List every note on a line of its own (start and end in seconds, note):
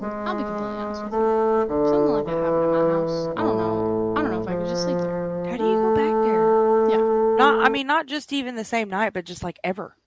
0.00 1.10 G#3
1.10 1.66 A3
1.67 2.23 D3
2.24 3.34 E3
3.34 4.45 A2
4.46 5.56 F3
5.56 7.77 A3